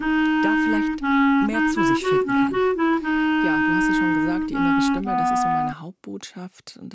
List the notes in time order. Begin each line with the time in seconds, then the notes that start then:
0.00 D#4
0.99 C#4
1.50 D#4
1.74 E4
2.01 F#4
2.24 C#4
2.50 F#4
2.75 E4
3.01 D#4
4.50 C#4
5.03 B3